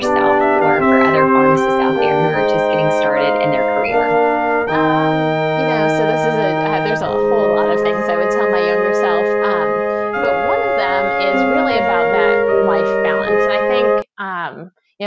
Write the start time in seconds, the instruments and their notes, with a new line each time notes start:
0.00 tuba B3, trombone D4, horn G4, trumpet D5
0.40 trumpet E5
0.61 trumpet F5
0.78 trombone C4, tuba C4, trumpet E5
1.17 trumpet C5
1.56 trumpet G5
1.95 tuba A#3, trombone D4
2.32 tuba G#3, trombone D#4, horn C5
3.15 trumpet F5
3.88 tuba A#3, trombone D4, horn A#4
4.67 tuba D#3, trombone D#4, trumpet G5
7.03 tuba G#3, horn C5, trumpet D#5
7.81 trombone G#4
10.12 tuba C#4, horn C#5, trumpet F5
11.31 tuba C4
11.67 tuba A#3, trombone A#4
12.10 tuba G#3
12.47 tuba G3, trumpet D#5
13.25 tuba G#3, trombone G#4, horn C5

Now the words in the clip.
self or for other pharmacists out there who are just getting started in their career? Um, you know, so this is a uh, there's a whole lot of things I would tell my younger self. Um, but one of them is really about that life balance, and I think um, you